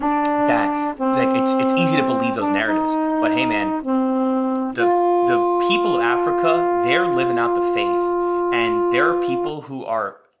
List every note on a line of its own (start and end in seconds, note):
0.00 0.94 D4
0.97 2.38 C4
2.38 2.62 D4
2.63 3.81 D#4
3.81 4.74 C4
4.74 9.50 F4